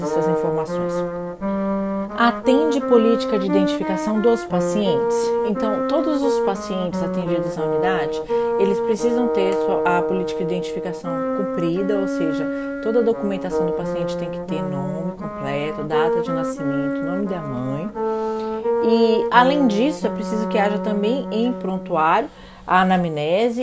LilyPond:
\new Staff \with { instrumentName = "bassoon" } { \time 4/4 \tempo 4 = 87 dis4 f4 g4 gis8 ais8 | c'4 d'8 dis'8 f'8 f8 ais4 | c'4 ais8 gis8 fis8 f8 dis4 | ais4 dis2. |
c'4 cis'2 cis8 dis8 | f4 fis4 gis4 ais8 c'8 | cis'4 gis4 a4 ais4 | f4 fis2. | }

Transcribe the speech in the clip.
essas informações. Atende política de identificação dos pacientes. Então, todos os pacientes atendidos na unidade, eles precisam ter a política de identificação cumprida, ou seja, toda a documentação do paciente tem que ter nome completo, data de nascimento, nome da mãe e além disso, é preciso que haja também em prontuário a anamnese